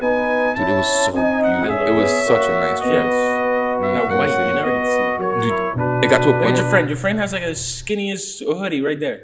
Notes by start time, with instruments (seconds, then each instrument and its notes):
0.00 tuba B3, trombone D#4, horn B4, trumpet G#5
0.54 tuba C#4, trombone E4, horn C#5, trumpet A5
1.11 tuba C4, trombone D#4, horn D#5, trumpet G#5
1.43 trumpet F#5
1.67 tuba C#4, trombone G#4, trumpet E5
1.74 horn C#5
1.96 tuba B3
2.26 tuba A#3, trombone F#4
2.80 tuba B3, horn B4, trumpet D#5
3.82 trumpet E5
4.08 tuba A#3, horn C#5, trumpet F#5
4.63 tuba B3, horn B4, trumpet D#5
5.17 tuba F#3, horn A#4, trumpet C#5
5.48 trombone E4
5.74 tuba B2, trombone D4, horn F#4, trumpet B4